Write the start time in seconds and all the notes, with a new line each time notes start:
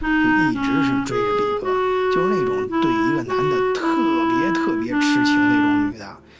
0.01 D#4
0.53 C#4
1.08 G#4
1.61 F#4
2.68 E4
3.26 F#4
3.79 E4
4.88 D4